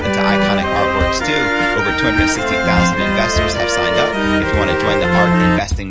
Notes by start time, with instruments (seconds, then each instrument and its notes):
0.00 cello G3 G4, trumpet B4, violin D5
0.62 cello C4, trumpet C5, violin D#5
1.19 cello D4 F4, trumpet A#4, violin F5
1.77 cello D#4, violin G5
2.35 cello A3 C4, trumpet C5, violin F5
2.63 cello F3
2.96 cello G3 F4, violin D#5
3.26 cello A3
3.54 cello A#3, trumpet A#4, violin D5
3.86 cello A3
4.12 cello G3 D#4, violin D#5
4.42 cello D#3 G4, violin C5
5.02 cello F3 F4, trumpet A4
5.31 cello D#4